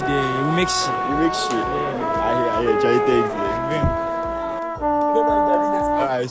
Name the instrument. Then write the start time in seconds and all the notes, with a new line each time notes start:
trombone
0.00 F#4
1.99 E4
2.65 G#4
3.32 E4
4.79 D4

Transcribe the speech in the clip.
there, we make shit. We make shit. Yeah. I hear, I hear. Charlie, thanks. Eh. Yeah. Alright,